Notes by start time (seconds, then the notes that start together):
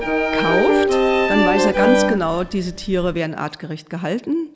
0.00 D#3 D#4 A#4 G5
0.45 D#4 G4
0.66 D4
0.87 C4 D#5 A5
1.29 D4 F#4 D5
1.55 C5
1.71 G3 D4 B4 G5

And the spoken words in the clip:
kauft, dann weiß er ganz genau, diese Tiere werden artgerecht gehalten.